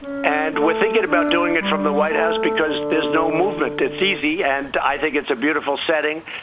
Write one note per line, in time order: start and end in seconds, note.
0.00 0.52 C#4
0.52 1.05 A3
1.06 1.58 D4
1.60 2.08 G3
2.08 2.61 A3
2.63 4.21 D3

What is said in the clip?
And we're thinking about doing it from the White House because there's no movement. It's easy, and I think it's a beautiful setting.